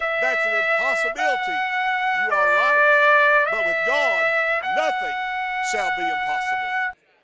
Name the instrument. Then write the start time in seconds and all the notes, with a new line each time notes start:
trumpet
0.00 E5
1.17 F#5
2.30 D5
3.46 E5
4.62 F#5